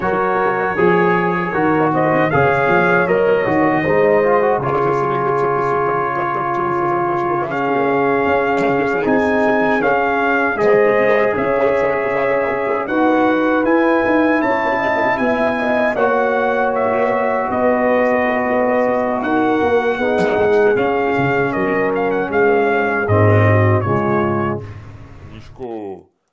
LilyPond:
<<
  \new Staff \with { instrumentName = "trumpet" } { \time 4/4 \tempo 4 = 78 cis''2~ cis''8 dis''8 f''4 | dis''2 cis''2~ | cis''4.~ cis''16 f''2 gis''16~ | gis''8. f''4 dis''4 e''4~ e''16~ |
e''8. fis''4 gis''4 a''4 gis''16~ | gis''8. fis''4 e''4 dis''4~ dis''16~ | dis''4 fis''2 f''4 | dis''8 f''16 fis''16 f''4 dis''4 cis''4 | }
  \new Staff \with { instrumentName = "horn" } { \time 4/4 ais'4 gis'4 ais'8 c''8 cis''4~ | cis''4 c''4 gis'2 | f'4.~ f'16 gis'2~ gis'16~ | gis'4.~ gis'16 c''4 cis''4~ cis''16~ |
cis''8. b'2 cis''8 dis''8 e''16~ | e''16 dis''8 cis''2 b'4~ b'16~ | b'4 ais'4 gis'2 | ais'4 gis'4. fis'8 f'4 | }
  \new Staff \with { instrumentName = "trombone" } { \time 4/4 fis'4 gis'4 fis'4 gis'4 | ais'8 fis'8 dis'8 f'16 fis'16 f'2~ | f'4.~ f'16 cis'2 dis'16~ | dis'8. cis'4 gis'2~ gis'16~ |
gis'8. fis'4 e'2~ e'16~ | e'8. fis'2.~ fis'16~ | fis'2 dis'4 cis'4~ | cis'2 c'4 gis4 | }
  \new Staff \with { instrumentName = "tuba" } { \time 4/4 fis4 f4 dis4 cis8 f8 | fis8 dis8 gis4 cis2~ | cis2~ cis8. cis'4 c'16~ | c'8. cis'4 gis4 cis'4~ cis'16~ |
cis'8. dis'4 e'8 dis'8 cis'4 b16~ | b8. ais2 b4~ b16~ | b4 dis'8 ais8 b8 gis8 cis'8 cis8 | fis4 gis4 gis,4 cis4 | }
>>